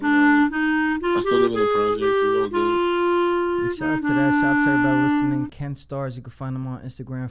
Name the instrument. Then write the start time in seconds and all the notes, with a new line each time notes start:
clarinet
0.01 D4
0.50 D#4
1.00 F4
1.23 G4
1.52 G#4
1.98 G4
2.50 F4
3.77 D#4
4.00 D4